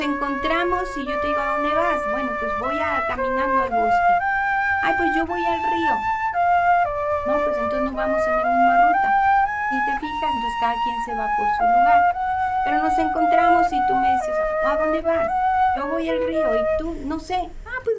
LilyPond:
\new Staff \with { instrumentName = "flute" } { \time 4/4 \tempo 4 = 114 cis''2 d''2~ | d''4 e''4 c''4 f''4 | g''2 a''2 | f''4 d''2 dis''4 |
f''4 g''4 gis''4 ais''4~ | ais''4 gis''4 f''4 fis''4~ | fis''4 f''4 fis''4 dis''4~ | dis''8 e''8 fis''4 cis''8 b'8 dis''4 | }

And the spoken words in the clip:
encontramos y yo te digo, ¿a dónde vas? Bueno, pues voy a, caminando al bosque. Ay, pues yo voy al río. No, pues entonces no vamos en la misma ruta. Si te fijas, entonces cada quien se va por su lugar. Pero nos encontramos y tú me dices, ¿a dónde vas? Yo voy al río y tú, no sé, ah, pues